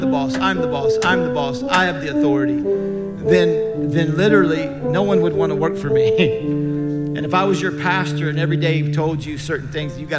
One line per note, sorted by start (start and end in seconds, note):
0.00 0.53 C4
0.56 0.80 B3
0.80 1.07 A3
1.10 1.61 B3
1.61 2.12 C#4
2.12 2.63 D4
2.63 3.16 G3
3.24 3.74 A3
3.74 4.27 D3
4.27 4.53 D4
4.53 4.80 C#4
4.82 5.08 B3
5.08 5.33 A3
5.33 5.86 G3
5.87 6.40 A3
6.40 9.05 D3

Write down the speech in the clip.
the boss, I'm the boss, I'm the boss, I have the authority, then then literally no one would want to work for me. and if I was your pastor and every day told you certain things, you got